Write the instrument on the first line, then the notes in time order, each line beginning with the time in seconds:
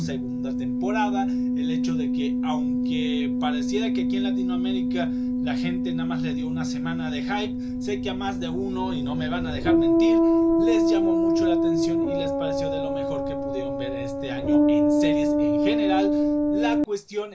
tuba
0.00 B3
9.64 E4
12.03 C#4
14.44 D4